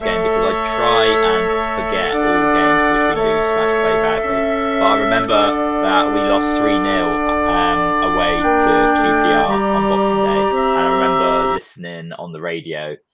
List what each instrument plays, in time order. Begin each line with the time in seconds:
0.00 bassoon A3, clarinet A4, oboe C#5, flute E5
2.10 bassoon D4, oboe D5, flute F#5
3.14 bassoon A3, oboe C#5, flute E5
4.22 bassoon C#4, oboe E5
5.27 bassoon D4, oboe D5, flute F#5
8.37 bassoon A#3, clarinet D4, flute G5
8.96 bassoon A3
9.45 bassoon G3, clarinet G4, flute A#5
10.49 bassoon C4, oboe E5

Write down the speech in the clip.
game because I try and forget all games which we lose slash play badly. But I remember that we lost three 0 um, away to QPR on Boxing Day, and I remember listening on the radio